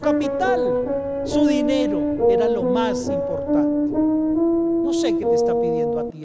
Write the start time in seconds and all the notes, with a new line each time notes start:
0.02 D4
0.21 C#4
0.44 B3
0.85 C#4
1.30 D4
2.18 A#3
2.60 B3
3.06 C#4
3.46 D4
3.93 D#4
4.35 E4
5.22 A#3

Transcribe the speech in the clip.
capital, su dinero era lo más importante. No sé qué te está pidiendo a ti